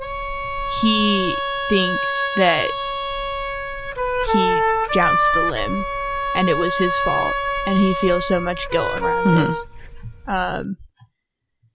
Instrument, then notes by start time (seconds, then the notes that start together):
oboe
0.00 C#5
3.96 B4
4.26 A4
4.88 D5
5.55 C#5
8.69 B4
9.00 A#4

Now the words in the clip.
he thinks that he jounced the limb and it was his fault and he feels so much guilt around Mhm. this. Um